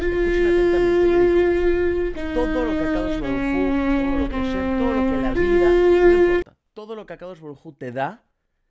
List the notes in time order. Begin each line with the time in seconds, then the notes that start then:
0.00 F4
2.15 D#4
3.22 C#4
4.31 C4
5.35 F4